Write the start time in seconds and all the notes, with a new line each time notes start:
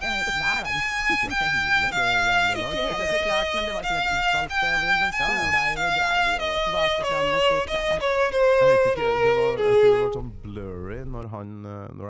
0.00 G5
0.64 G#5
1.29 G5
1.91 F5
2.54 D#5
3.82 F5
4.49 G5
5.12 G#5
5.75 F5
6.38 D#5
7.02 C#5
7.67 D#5
8.00 C#5
8.31 C5
8.95 A#4
9.56 G#4